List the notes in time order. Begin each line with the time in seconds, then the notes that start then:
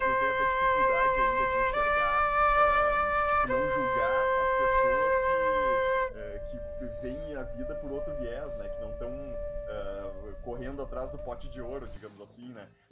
0.00 C5
1.72 D5
3.48 C5
6.09 D5